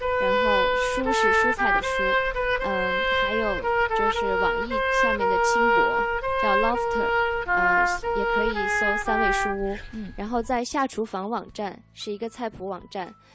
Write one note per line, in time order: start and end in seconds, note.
0.00 1.03 B4
1.05 1.56 A4
1.57 1.82 G4
1.82 2.34 C5
2.34 2.59 B4
2.59 3.63 C5
3.63 3.88 A#4
3.89 4.14 A4
4.14 4.66 A#4
4.69 5.19 C5
5.19 6.22 A#4
6.22 6.73 C5
6.73 7.46 A#4
7.46 7.97 F4
8.03 8.53 A#4
8.53 9.05 G#4
9.05 9.57 G4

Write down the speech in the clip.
然后蔬是蔬菜的蔬，嗯，还有就是网易下面的轻薄 叫 Lofter。呃，也可以搜三味书屋，嗯，然后在下厨房网站是一个菜谱网站，